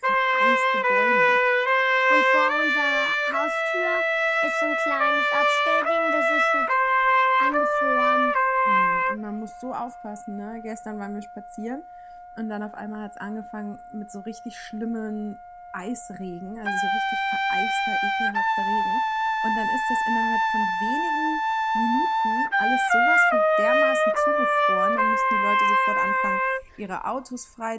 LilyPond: \new Staff \with { instrumentName = "trumpet" } { \time 4/4 \tempo 4 = 72 c''4 b'4 c''4 d''4 | e''2 d''4 e''4 | c''4 d''4 c''4 f''4~ | f''1~ |
f''1 | g''2 a''2~ | a''2. g''8 f''8 | dis''4 d''4 c''2 | }